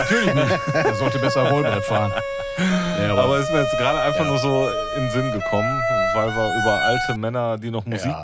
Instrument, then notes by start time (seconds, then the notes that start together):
violin
0.00 C#5
2.69 D#5
5.40 E5
6.27 F#5